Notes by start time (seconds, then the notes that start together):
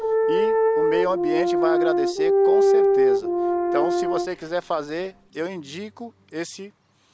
0.00 A4
1.08 F4
2.15 G4
3.22 F4